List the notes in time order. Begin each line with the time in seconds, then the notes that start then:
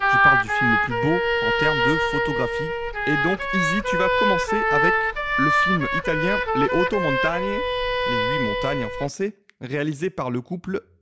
0.00 G4
0.47 G#4
0.89 A#4
2.93 G#4
3.38 C#5
3.84 B4
4.47 A4
5.15 D5
5.79 C#5
6.03 B4
6.46 A4
6.67 B4
6.92 C5
7.31 B4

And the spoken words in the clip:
Je parle du film le plus beau en termes de photographie. Et donc, Easy, tu vas commencer avec le film italien Les Otto Montagne, les huit montagnes en français, réalisé par le couple